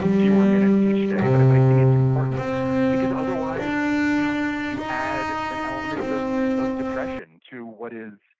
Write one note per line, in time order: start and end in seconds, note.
0.00 1.20 G3
1.21 2.37 C3
2.37 3.57 C4
3.58 4.77 D4
4.77 5.97 D#4
5.99 7.19 C4